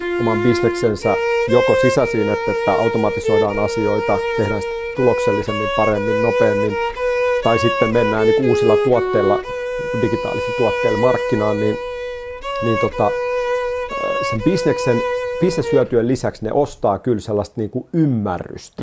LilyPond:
\new Staff \with { instrumentName = "violin" } { \time 4/4 \tempo 4 = 121 f'2 ais'4 c''4 | ais'2~ ais'8 a'8 ais'4~ | ais'2 b'4 cis''4 | b'4. ais'8 b'4 cis''4 |
b'8 a'8 gis'4 fis'4 b'4~ | b'1~ | b'4 cis''4 b'2 | cis''4 b'2~ b'8 ais'8 | }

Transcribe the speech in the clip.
oman bisneksensä joko sisäisiin, että, että automatisoidaan asioita, tehdään sitä tuloksellisemmin, paremmin, nopeammin, tai sitten mennään niin kuin uusilla tuotteilla, niin kuin digitaalisilla tuotteilla markkinaan, niin, niin tota, sen bisneksen bisneshyötyjen lisäksi ne ostaa kyllä sellaista niin kuin ymmärrystä.